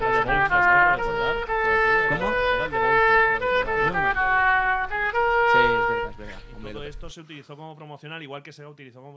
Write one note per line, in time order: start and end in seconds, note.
0.00 0.24 A4
0.26 0.49 G4
0.49 0.97 F4
0.97 1.46 A#4
1.47 2.19 A4
2.19 2.68 B4
2.71 3.40 A4
3.40 3.64 B4
3.66 3.90 A4
3.93 4.14 G4
4.14 4.87 F#4
4.90 5.13 G#4
5.13 6.10 A#4